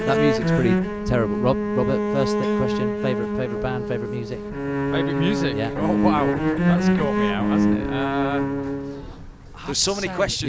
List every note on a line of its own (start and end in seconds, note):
0.00 0.41 A3
0.42 0.62 E3
0.62 0.82 F#3
0.82 4.52 G#3
4.52 5.75 C#3
5.79 6.17 G#2
6.17 6.36 C#3
6.36 6.57 D#3
6.58 6.77 F3
6.77 6.98 F#3
7.00 7.38 G#3
7.38 7.78 G#2
7.78 9.01 C#3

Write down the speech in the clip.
that music's pretty terrible. Rob, Robert, first th- question: favorite favorite band, favorite music. Favorite music? Yeah. Oh wow, that's caught me out, hasn't it? Uh, There's so many questions.